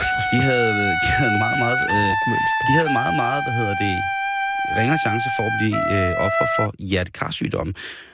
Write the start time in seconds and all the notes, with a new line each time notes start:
0.00 F#5
1.88 A5
2.85 G5
5.71 E5